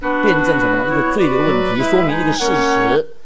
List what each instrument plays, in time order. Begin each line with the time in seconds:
0.01 bassoon B3, clarinet D4, oboe F#4, flute B4
0.87 clarinet E4, flute C#5
1.17 clarinet F#4, oboe B4, flute D5
1.45 bassoon F#3
1.75 bassoon G#3, clarinet E4, flute E5
2.08 clarinet D#4, flute G#5
2.37 bassoon A#3, clarinet C#4, oboe C#5, flute F#5